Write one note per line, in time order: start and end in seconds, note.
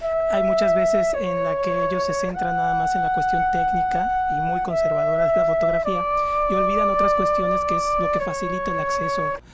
0.00 1.13 E5
1.13 2.30 C#5
2.33 4.68 F#5
4.68 5.84 E5
5.84 8.19 D5
8.19 9.37 C#5